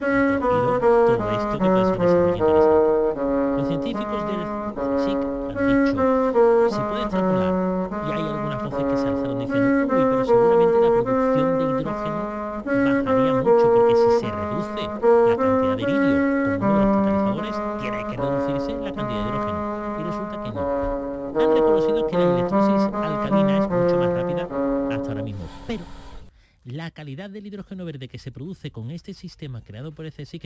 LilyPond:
\new Staff \with { instrumentName = "bassoon" } { \time 4/4 \tempo 4 = 76 cis'8 b8 ais8 gis8 fis8 f8 dis4 | cis4 gis4 cis4 cis'8 c'8 | ais8 gis8 fis4 gis4 cis4 | cis'8 c'8 ais4 c'4 gis4 |
cis'8 c'8 ais4 gis4 ais8 c'8 | cis'4 g4 gis4 cis4 | gis2 cis4 dis4 | f8 g8 gis8 g8 f4 cis4 | }